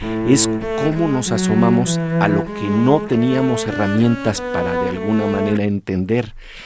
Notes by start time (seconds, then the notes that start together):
0.01 A2
0.61 A3
0.94 G#3
1.26 F#3
1.84 E3
2.46 G#3
3.12 A3
3.68 D4
4.03 C#4
4.35 B3
4.94 A3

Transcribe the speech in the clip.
es cómo nos asomamos a lo que no teníamos herramientas para de alguna manera entender.